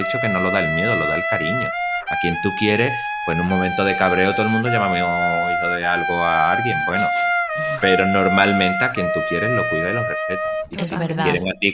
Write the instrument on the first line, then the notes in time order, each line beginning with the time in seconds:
trumpet
0.00 E5
1.72 F5
2.06 G5
2.33 G#5
3.49 G5
4.64 F5
5.81 G5
6.92 F5
7.48 D#5
7.81 F5
8.95 D#5